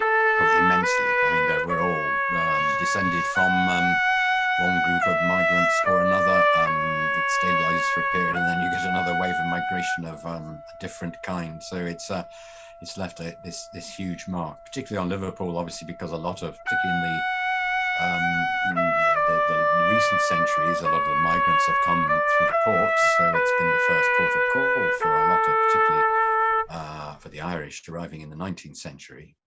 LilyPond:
\new Staff \with { instrumentName = "trumpet" } { \time 4/4 \tempo 4 = 72 a'4 b'4 cis''2 | fis''2 e''4 d''4 | cis''2 fis''2 | e''1~ |
e''1 | fis''2~ fis''8 e''8 d''4~ | d''4 cis''4. d''8 e''4 | b'2 a'2 | }